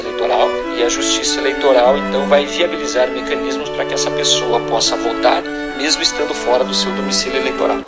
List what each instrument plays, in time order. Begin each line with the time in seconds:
0.00 cello B3, viola F#4, violin B4 D5
0.62 cello C#4, viola E4, violin E5
0.96 violin A4
1.24 viola D4, cello D4, violin F#5
1.51 viola C#4
1.83 cello G3, viola D4, violin B4 E5
2.15 violin F#5
2.29 violin G5
2.42 cello A3, violin A4 E5
3.04 viola C#4
3.62 cello D3, viola F#4, violin D5
4.84 cello C#4, viola E4, violin E5
5.41 cello D4, viola D4, violin F#5
5.72 cello C#4
6.02 cello B3, violin B4
6.31 cello A3
6.60 cello G3, violin E5
7.20 cello A3, viola C#4, violin A4
7.55 violin G4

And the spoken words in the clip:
eleitoral e a justiça eleitoral então vai viabilizar mecanismos para que essa pessoa possa votar mesmo estando fora do seu domicílio eleitoral.